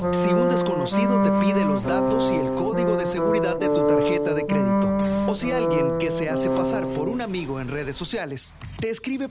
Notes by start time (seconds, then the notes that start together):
0.00 F3
0.90 G3
1.82 C3
2.71 F3
3.14 E3
3.57 D3
4.47 G3
5.41 E3
6.26 C3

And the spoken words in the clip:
si un desconocido te pide los datos y el código de seguridad de tu tarjeta de crédito. O si alguien que se hace pasar por un amigo en redes sociales te escribe